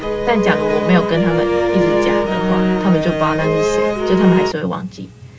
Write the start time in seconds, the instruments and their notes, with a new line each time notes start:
0.00 cello G#3, viola G#4, violin B4 D#5
1.12 cello A#3, viola F4, violin A#4 D5
1.71 cello G#3
2.25 cello F#3, viola D#4, violin D#5
2.83 cello D#3
3.37 cello G#3, viola G#4, violin C5
3.95 viola F#4, violin A#4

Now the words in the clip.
但假如我没有跟他们一直讲的话，他们就不知道那是谁，就他们还是会忘记。